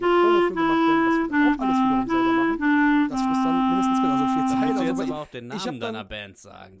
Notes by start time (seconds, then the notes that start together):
0.00 F4
0.53 E4
1.29 D4
1.58 C4
2.06 E4
2.57 D4
3.09 C4